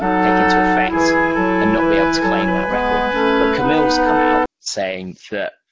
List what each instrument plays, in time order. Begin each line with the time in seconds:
0.00 bassoon F#3, clarinet D#4, oboe A4, flute F#5
0.85 clarinet E4, oboe G#4, flute G#5
0.93 bassoon E3
1.34 bassoon F#3, oboe A4
1.77 bassoon E3, oboe B4
2.21 bassoon F#3, oboe A4
2.46 oboe B4
2.67 bassoon G#3, clarinet B3
3.12 bassoon A3, clarinet C#4
3.56 bassoon B3, clarinet D#4, flute F#5
4.04 oboe A4